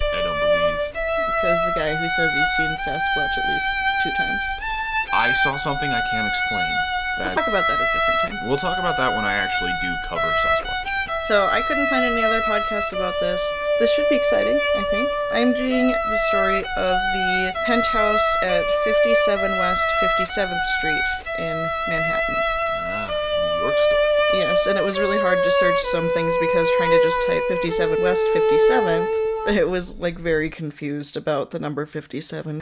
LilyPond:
\new Staff \with { instrumentName = "violin" } { \time 4/4 \tempo 4 = 65 d''4 e''4 fis''4 g''4~ | g''4 a''8 g''8 fis''2 | e''4 fis''2 e''8 fis''16 g''16 | e''2 d''2~ |
d''4 e''4 fis''4 e''4 | d''4 e''4 fis''4 e''4~ | e''4 d''2 cis''4 | b'2 a'2 | }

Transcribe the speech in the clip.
I don't believe. It says the guy who says he's seen Sasquatch at least two times. I saw something I can't explain. We'll talk about that at a different time. we'll talk about that when I actually do cover Sasquatch. So I couldn't find any other podcasts about this. This should be exciting, I think. I'm doing the story of the penthouse at 57 West 57th Street in Manhattan. Ah, New York story. Yes, and it was really hard to search some things because trying to just type 57 West 57th, it was like very confused about the number 57.